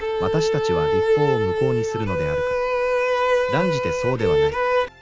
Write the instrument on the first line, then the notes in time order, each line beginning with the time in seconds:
violin
0.00 A4
2.06 B4
4.19 A4
4.52 B4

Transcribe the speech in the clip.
私たちは立法を無効にするのであるか。断じてそうではない。